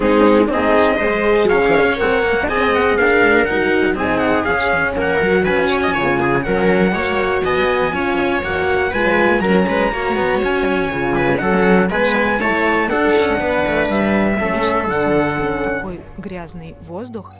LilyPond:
<<
  \new Staff \with { instrumentName = "trumpet" } { \time 4/4 \tempo 4 = 121 gis'4 dis''2 f''4 | fis''4 gis''8 fis''8 f''4 fis''4 | gis''8 fis''8 f''4 fis''4 gis''4~ | gis''4 fis''2 gis''4~ |
gis''4 fis''4 gis''4 ais''4~ | ais''4 gis''2 fis''4 | gis''4 a''4 fis''2 | e''2 fis''2 | }
  \new Staff \with { instrumentName = "viola" } { \time 4/4 dis'4 gis'4 c''4 cis''4~ | cis''4 dis''4 ais'2 | gis'2 ais'4 b'8 cis''16 dis''16 | cis''8 gis'8 ais'4 cis''4 dis''4 |
cis''2 b'4 ais'8 b'8 | cis''2~ cis''8 b'8 a'4 | b'4 cis''4 a'4 b'4~ | b'4 a'2. | }
  \new Staff \with { instrumentName = "horn" } { \time 4/4 c'4 dis'4 gis'2 | ais'4 gis'2 fis'4 | dis'4 cis'4. fis'4. | f'4 cis'4 fis'2 |
f'4 fis'4 f'4 cis'4 | fis'2 f'4 cis'4 | b4 e'4 d'2~ | d'4 cis'4 d'4 cis'4 | }
  \new Staff \with { instrumentName = "cello" } { \time 4/4 gis4 c'4 gis4 cis'4 | c'8 ais8 c'4 d'4 dis'4 | c'4 cis'4 ais8 fis8 cis'4 | cis4 fis4 ais4 b4 |
cis'4 ais4 gis4 fis8 gis8 | ais8 b8 cis'4 cis4 fis4 | gis4 a4 d'8 cis'8 b8 a8 | g4 a4 d2 | }
>>